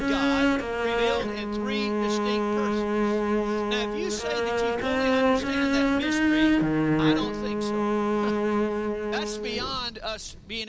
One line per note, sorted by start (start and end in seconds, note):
0.00 0.59 C#4
0.59 1.19 A#3
1.22 4.18 G#3
4.18 4.78 A#3
4.81 5.41 C4
5.42 6.01 C#4
6.01 6.61 D#4
6.61 7.19 D#3
7.19 9.59 G#3